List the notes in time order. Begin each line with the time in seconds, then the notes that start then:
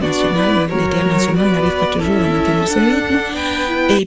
0.00 B3 D4 F#4 D5
0.34 E4 B4
0.68 F#3 F#4 A#4 C#5
1.34 B3 B4 D5
1.98 C#4 E4 A4 E5
2.68 D4 F#5
3.33 B3 B4 G5
3.67 E4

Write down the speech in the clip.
national, le théâtre national n'arrive pas toujours à maintenir ce rythme. Et